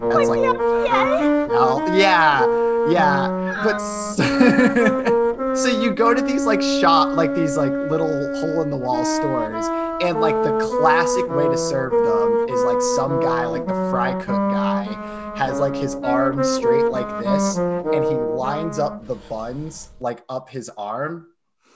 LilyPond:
\new Staff \with { instrumentName = "bassoon" } { \time 4/4 \tempo 4 = 101 ais,4 ais8 c'8 d'8 ais8 dis'4 | ais4 fis4 gis4 cis'4 | c'8 ais8 c'4 cis'2~ | cis'2. dis'4 |
e'4 a4 b4 e4 | ais4 b4 e4 fis4 | g4 gis4 cis4 cis'8 c'8 | ais8 gis8 g8 f8 dis4 gis4 | }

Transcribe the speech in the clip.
That's like, like the yeah, yeah. But so you go to these like shop like these like little hole in the wall stores and like the classic way to serve them is like some guy like the fry cook guy has like his arms straight like this and he lines up the buns like up his arm